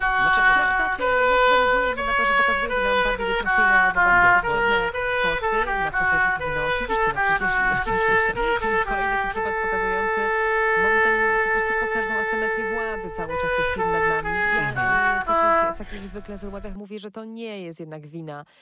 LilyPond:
\new Staff \with { instrumentName = "oboe" } { \time 4/4 \tempo 4 = 122 fis'2 b'2 | cis''4. b'4 ais'8 fis'4 | f'4 ais'4 b'4 a'8 g'8 | fis'4 b'4 a'8 g'8 fis'4 |
a'4 ais'8 a'8 g'4 a'4~ | a'1~ | a'2. b'4 | a'4 gis'4 fis'4 e'4 | }